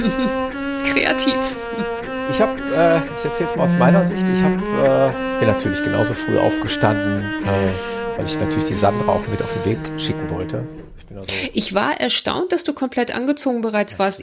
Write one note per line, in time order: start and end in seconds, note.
0.00 0.51 C4
0.52 1.02 C#4
1.02 1.52 C4
1.52 2.03 A#3
2.06 2.57 C4
2.58 3.07 C#4
3.07 3.58 A#3
3.58 4.09 F3
4.12 4.59 F#3
4.59 4.85 G#3
4.87 5.12 A#3
5.12 5.62 C4
5.62 6.14 D4
6.14 6.66 D#4
6.68 7.19 D4
7.20 7.42 D#4
7.42 7.68 G3
7.69 8.20 A#3
8.20 8.71 D#3
8.73 9.24 G#3
9.24 9.74 A#3
9.74 10.77 D#3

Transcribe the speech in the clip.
Kreativ. Ich habe, äh, ich erzähle es mal aus meiner Sicht. Ich habe, äh, ich bin natürlich genauso früh aufgestanden, äh, weil ich natürlich die Sandra auch mit auf den Weg schicken wollte. Ich, bin also ich war erstaunt, dass du komplett angezogen bereits warst.